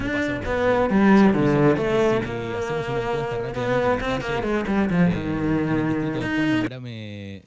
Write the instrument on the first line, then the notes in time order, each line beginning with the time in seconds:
cello
0.00 D4
0.45 B3
0.89 G3
1.33 D3
1.77 A3
2.25 A#3
3.55 B3
4.00 C4
4.20 A#3
4.42 G#3
4.67 G3
4.89 F3
5.14 D#3
6.21 D#4